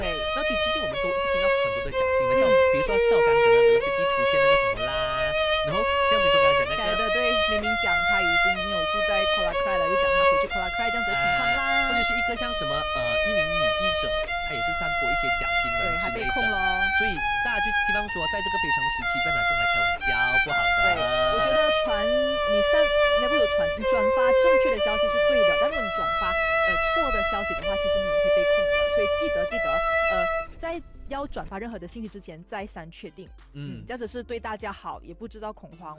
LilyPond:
\new Staff \with { instrumentName = "violin" } { \time 4/4 \tempo 4 = 63 dis''4 cis''4 c''4 ais'4 | cis''4 dis''4 cis''4 dis''4 | f''4 dis''4 cis''4 f''4~ | f''4 dis''2 f''4~ |
f''4 g''4 gis''4 ais''4 | f''4 g''8 f''8 dis''4 d''4~ | d''4 c''4 d''4 e''4~ | e''4 d''2 e''4 | }